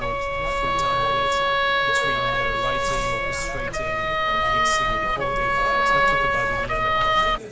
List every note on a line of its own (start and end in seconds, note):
0.00 3.70 C#5
3.72 5.19 D#5
5.19 6.67 C#5
6.68 7.38 D#5